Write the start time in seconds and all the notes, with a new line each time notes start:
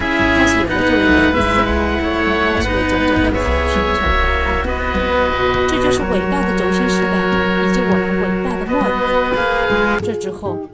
0.00 C#4 E4 G#4 E5
0.66 B3 D#4 B4 F#5
1.02 A3
1.32 G#3 E4 E5
1.66 F#5
2.00 A3 C#5
2.63 B3 D#4 B4
3.33 G#4 C#5 E5
3.98 A#3 F#4
4.64 B3 B4 D#5
5.32 B2
5.99 F#3 A#4 C#5
8.67 B3 B4 D#5
9.34 A#3 G#4 F5
9.68 G#3